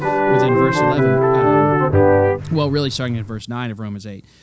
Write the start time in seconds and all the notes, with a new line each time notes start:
0.00 G3 D4 G4 B4
0.27 F#3
0.47 E3 C4 C5
0.73 D3 D4 F#4
0.95 C3 E4 G4 B4
1.22 A4
1.41 D3 D4
1.68 F#4
1.78 C4
1.90 G2 B3 D4 G4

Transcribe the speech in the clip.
within verse 11 um, well really starting in verse 9 of romans 8